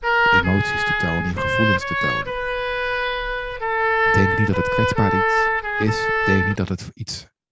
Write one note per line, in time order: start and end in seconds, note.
0.02 0.43 A#4
0.43 1.33 G#4
1.36 1.80 C5
1.80 2.25 C#5
2.25 3.60 B4
3.60 4.50 A4
4.52 4.95 B4
4.95 5.62 A4
5.62 5.85 G#4
5.86 6.54 A4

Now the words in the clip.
je emoties te tonen, je gevoelens te tonen. Denk niet dat het kwetsbaar iets is. Denk niet dat het iets